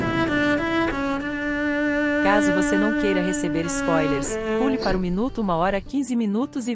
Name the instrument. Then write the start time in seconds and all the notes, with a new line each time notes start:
cello
0.00 E4
0.28 D4
0.58 E4
0.90 C#4
1.20 D4
3.63 C#4
4.27 A3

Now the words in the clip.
Caso você não queira receber spoilers, pule para o minuto 1 hora 15 minutos e